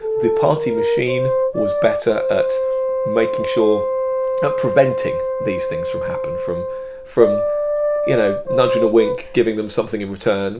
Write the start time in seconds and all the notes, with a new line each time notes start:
0.00 A4
0.52 A#4
1.06 C5
1.53 D5
2.06 C5
7.18 D5
8.46 C5
8.96 B4